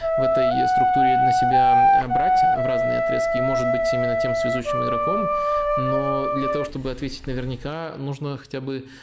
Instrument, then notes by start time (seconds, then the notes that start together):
flute
0.00 E5
0.50 F#5
1.51 G5
2.07 F#5
2.55 E5
4.64 D5